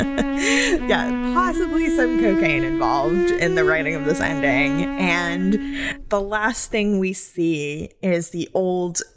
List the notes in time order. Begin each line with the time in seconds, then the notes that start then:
0.00 C#4
0.78 B3
1.52 E4
3.02 F4
3.41 F#4
3.75 C#4